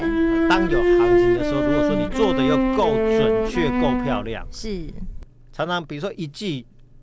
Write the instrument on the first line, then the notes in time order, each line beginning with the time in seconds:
viola
0.00 E4
0.70 F4
1.38 D4
2.12 C4
2.82 A3
3.52 B3